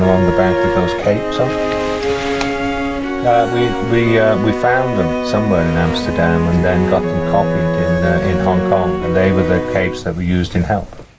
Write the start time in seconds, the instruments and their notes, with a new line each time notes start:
0.00 cello A#3, viola F4, violin A#4 C#5
1.01 cello C4, viola D#4, violin G#4 D#5
2.00 viola C#4, cello C#4, violin F5
3.03 cello A#3, violin F#4 F#5
4.00 viola B3, cello B3, violin D#5
5.54 cello A#3
6.01 cello G#3, violin G#4
6.54 cello F#3
7.01 cello E3, violin C#5
8.02 cello F#3, viola A#3, violin F#4
9.00 cello B2, viola D#4, violin B4